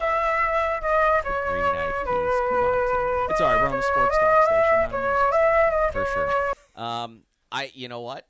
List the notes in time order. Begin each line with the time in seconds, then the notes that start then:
0.00 E5
0.81 D#5
1.24 C#5
2.05 B4
3.28 D#5
3.70 C#5
4.09 D#5
4.45 E5
4.91 C#5
5.31 E5
5.70 D#5
5.94 C#5